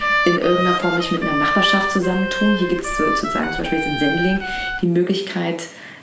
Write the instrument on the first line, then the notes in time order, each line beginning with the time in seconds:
oboe
0.00 D5
0.42 D#5
0.81 F5
0.99 D#5
1.20 D5
2.02 C5
2.83 D5
3.23 E5
3.42 F#5
3.63 G5
4.40 F#5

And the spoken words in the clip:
in irgendeiner Form mich mit einer Nachbarschaft zusammentun. Hier gibt es sozusagen zum Beispiel jetzt in Sendling die Möglichkeit,